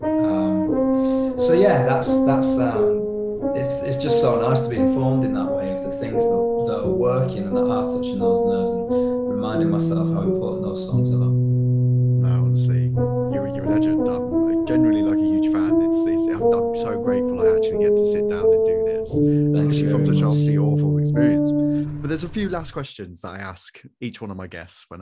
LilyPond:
\new Staff \with { instrumentName = "tuba" } { \time 4/4 \tempo 4 = 88 dis'4 c'4 b4 c'4 | gis4 cis'4 ais4 c'4 | cis'4 ais4 fis4 b4 | ais4 b4 e4 fis4 |
b,2. b8 cis'8 | dis'8 b8 e'8 dis'4. e'4 | ais4 b8 a8 gis4 a4 | d2. d'4 | }